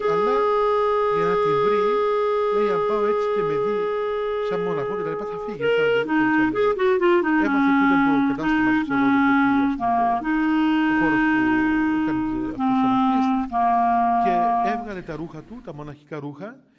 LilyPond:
\new Staff \with { instrumentName = "clarinet" } { \time 4/4 \tempo 4 = 129 gis'1~ | gis'1~ | gis'1 | ais'4 dis'4 gis'8 fis'8 f'8 dis'8 |
cis'2 dis'4 cis'4~ | cis'4 ais4 dis'2~ | dis'2. c'4~ | c'4 ais2. | }